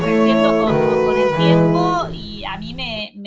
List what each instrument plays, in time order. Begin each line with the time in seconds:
0.00 saxophone A3, double bass A3, horn E4, violin C#5
0.66 double bass D#3, horn F#4, violin B4
1.32 double bass E3, saxophone G#3, horn E4